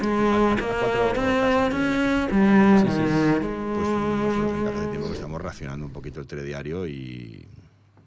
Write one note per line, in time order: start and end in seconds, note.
0.00 0.57 G#3
0.59 1.15 A#3
1.15 1.71 C4
1.71 2.28 C#4
2.30 2.85 G3
2.85 3.41 D#3
3.41 5.12 G#3